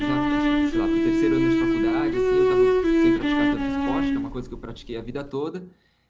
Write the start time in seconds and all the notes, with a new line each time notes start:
0.00 D4
0.72 E4
2.13 F#4
2.83 E4
3.22 D4
3.56 C#4